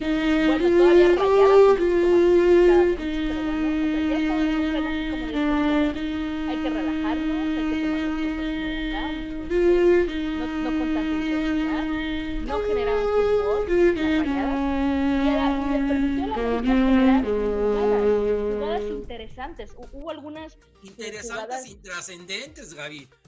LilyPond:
\new Staff \with { instrumentName = "viola" } { \time 4/4 \tempo 4 = 101 dis'4 f'4 g'4 f'4~ | f'4 dis'2.~ | dis'4 d'4 dis'2~ | dis'1 |
f'4 dis'2.~ | dis'4 gis'2 f'8 dis'8 | cis'2.~ cis'8 ais8 | c'4 gis2. | }